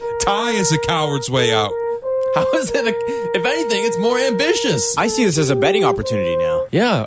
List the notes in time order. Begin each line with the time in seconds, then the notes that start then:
0.00 A#4
1.35 A4
1.67 A#4
2.02 C5
2.67 A#4
4.99 A4
5.33 G4
6.02 C5